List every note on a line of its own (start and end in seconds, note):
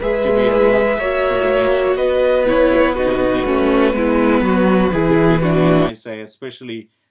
0.00 0.98 G#3
0.00 0.99 G#4
0.00 0.98 B4
0.00 1.96 E5
0.98 1.95 A#3
0.98 2.45 F#4
0.98 1.97 C#5
1.95 3.43 B3
1.95 2.95 B4
1.95 2.45 D#5
2.45 2.95 E4
2.45 2.92 C#5
2.92 3.45 D#4
2.92 3.93 F#4
2.92 5.87 B4
3.45 3.93 A3
3.45 3.93 C#4
3.93 4.41 G#3
3.93 4.91 B3
3.93 4.43 E4
4.41 4.90 F#3
4.41 4.93 F#4
4.92 5.89 E3
4.92 5.41 E4
4.92 5.41 G#4
5.41 5.89 D4
5.41 5.89 F#4